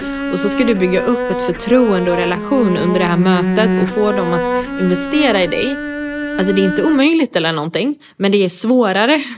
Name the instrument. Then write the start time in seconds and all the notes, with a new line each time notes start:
cello
0.00 C#4
0.76 B3
1.56 A#3
2.32 G#3
3.10 F#3
3.89 B3
4.64 C#4
5.44 D4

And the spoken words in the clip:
Och så ska du bygga upp ett förtroende och relation under det här mötet och få dem att investera i dig. Alltså det är inte omöjligt eller någonting, men det är svårare